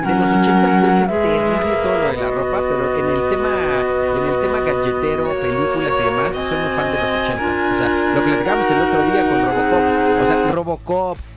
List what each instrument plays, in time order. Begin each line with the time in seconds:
0.00 cello F#3, clarinet C#4, violin A#4, flute F#5
1.07 cello G#3, clarinet G#4, violin B4, flute E5
1.62 cello A#3
2.14 cello B3, clarinet F#4, flute D#5
5.25 cello A#3, violin C#5, flute C#5
6.33 cello C4, violin D#5, flute G#5
7.36 cello D4, clarinet F4, violin A#4
8.43 cello D#4, clarinet F#4, flute F#5
9.49 cello C4, clarinet D#4, violin G#4